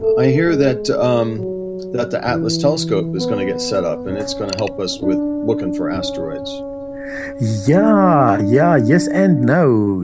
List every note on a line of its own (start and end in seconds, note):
0.00 0.45 A3
0.47 1.36 G#3
1.36 2.27 F#3
2.27 3.17 E3
3.17 4.08 B3
4.08 4.99 C#4
5.02 5.93 D4
5.94 7.71 C#4
7.71 9.53 D4